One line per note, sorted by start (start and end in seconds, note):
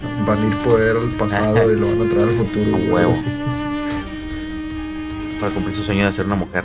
0.01 0.80 D4
0.80 1.61 D#4
1.63 2.44 F4
2.45 3.22 D#4
3.22 4.04 D4
4.06 6.47 D#4